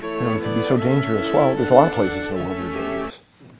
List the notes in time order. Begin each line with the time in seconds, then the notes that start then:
0.00 A3 E4 C#5
0.38 B3 D5
0.77 C#4 A4 E5
1.18 E4
1.56 D4 F#5
2.33 A3 C#4 E5
2.71 G4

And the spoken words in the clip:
you know, it could be so dangerous. Well, there's a lot of places in the world that are dangerous.